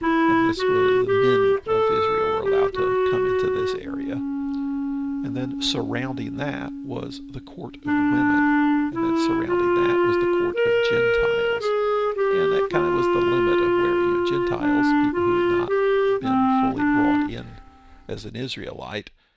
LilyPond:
\new Staff \with { instrumentName = "clarinet" } { \time 4/4 \tempo 4 = 111 e'4 fis'4 g'4 a'4~ | a'8 g'8 fis'2 cis'4~ | cis'1~ | cis'2~ cis'8 d'4.~ |
d'8 e'4 f'2 ais'8~ | ais'4. gis'4 g'4 f'8~ | f'2. d'4 | f'4 g'4 c'4 d'4 | }